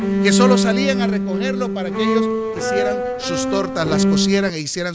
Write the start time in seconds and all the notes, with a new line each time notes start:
0.00 G3
1.94 A3
2.59 B3
3.20 C4
3.88 G3